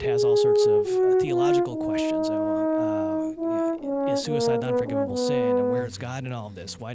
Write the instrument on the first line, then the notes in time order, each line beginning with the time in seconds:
horn
0.00 G#4
0.84 F#4
1.26 F4
1.69 D#4
3.36 E4
3.80 C#4
4.23 A#3
4.63 B3
4.86 C#4
5.06 B3